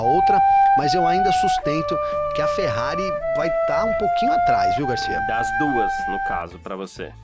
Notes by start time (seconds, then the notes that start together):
0.00 G5
0.80 F#5
1.61 D5
3.20 E5
3.99 F5
4.81 G5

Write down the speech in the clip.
outra, mas eu ainda sustento que a Ferrari vai estar tá um pouquinho atrás, viu, Garcia? Das duas, no caso, para você.